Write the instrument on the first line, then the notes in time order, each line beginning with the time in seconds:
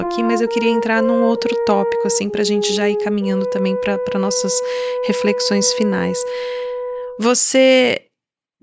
horn
0.00 F4
0.43 A#4
0.94 C5
1.34 A#4
2.26 G#4
3.20 B4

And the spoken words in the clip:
aqui, mas eu queria entrar num outro tópico, assim, para a gente já ir caminhando também para nossas reflexões finais. Você